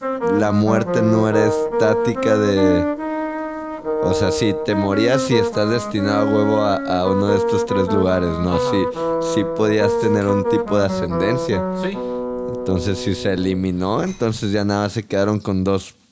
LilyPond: \new Staff \with { instrumentName = "bassoon" } { \time 4/4 \tempo 4 = 141 c'8 ais8 gis8 g8 f4 dis4 | ais4 c'4 d'4 dis'4~ | dis'4 dis2 dis'8 cis'8 | c'8 ais8 gis4 cis'2~ |
cis'8 b8 ais4 b8 a8 gis4 | b4 e2 ais4 | b8 ais8 gis8 fis8 e4 fis4 | b,1 | }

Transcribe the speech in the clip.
la muerte no era estática de... O sea, si te morías y estás destinado a huevo a, a uno de estos tres lugares, ¿no? Ajá. Sí, sí podías tener un tipo de ascendencia. Sí. Entonces, si se eliminó, entonces ya nada se quedaron con dos